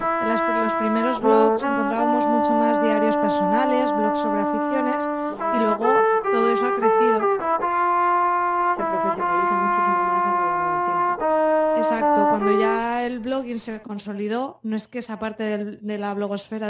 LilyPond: \new Staff \with { instrumentName = "trombone" } { \time 4/4 \tempo 4 = 150 e'2. a4 | cis'4 d'2.~ | d'1~ | d'4. e'4 a'4 g'8~ |
g'4 a'4 g'8 e'8 f'4~ | f'2 e'4 f'4~ | f'1 | dis'2 d'4 g'4 | }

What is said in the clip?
En los primeros blogs encontrábamos mucho más diarios personales, blogs sobre aficiones y luego todo eso ha crecido. Se profesionaliza muchísimo más a lo largo del tiempo. Exacto, cuando ya el blogging se consolidó, no es que esa parte de la blogosfera